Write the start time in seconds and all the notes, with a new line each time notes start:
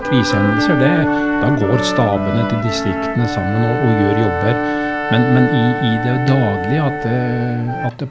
0.00 B3 D4 G4 B4
0.27 C4
0.54 D4 A4
1.04 F#4
1.59 F#3 A4 D5
2.11 G3 B4 E5
2.62 A3 C#4 A4
3.16 D3 D4 F#5
7.66 G5